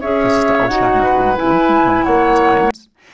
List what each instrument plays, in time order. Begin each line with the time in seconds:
0.00 bassoon C#4, clarinet G#4, oboe C#5, flute E5
0.68 bassoon D#4, clarinet F#4, flute F#5
1.02 oboe B4
1.35 clarinet E4, bassoon E4, flute G#5
2.04 bassoon A#3, oboe C#5, flute F#5